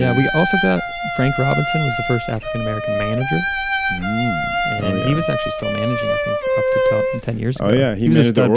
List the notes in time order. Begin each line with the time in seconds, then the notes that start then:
0.00 G5
0.76 F5
2.42 D#5
3.20 G5
4.02 F5
4.81 D#5
5.62 D5
6.41 C5